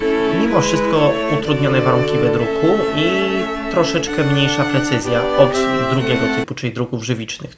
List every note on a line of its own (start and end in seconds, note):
0.00 0.45 A3
0.00 0.48 C#4
0.00 0.94 E4
0.00 0.47 A4
0.47 0.95 G#3
0.47 1.45 E4
0.47 0.95 B4
0.94 1.43 A3
0.94 5.01 A4
0.94 1.43 C#5
1.44 2.40 D3
1.44 2.39 F#4
1.44 2.39 D5
2.39 4.08 A3
2.39 4.06 C#4
2.39 4.05 E5
4.05 5.50 D4
4.05 5.03 D4
4.05 5.01 F#5
5.01 5.51 B3
5.01 5.97 G4
5.01 5.52 D5
5.51 6.44 C4
5.51 5.97 C4
5.51 5.99 E5
5.97 6.44 A3
5.97 6.44 A4
5.97 6.44 F#5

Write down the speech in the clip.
mimo wszystko utrudnione warunki wydruku i troszeczkę mniejsza precyzja od drugiego typu, czyli druków żywicznych.